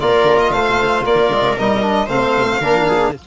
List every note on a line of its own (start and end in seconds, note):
0.00 0.52 A#3
0.00 1.57 F4
0.00 0.54 A#4
0.00 0.38 D5
0.38 0.51 D#5
0.51 1.04 A3
0.51 1.05 C5
0.51 1.03 F5
1.04 1.30 A#3
1.04 2.06 A#4
1.04 1.58 D5
1.30 1.56 G#3
1.58 2.07 G3
1.58 1.81 D#4
1.58 2.08 D#5
1.81 2.07 D4
2.06 2.59 A3
2.06 2.62 C4
2.06 2.58 C5
2.06 3.12 F5
2.61 3.12 A#3
2.61 3.12 D4
2.61 2.86 A#4
2.86 3.12 G#4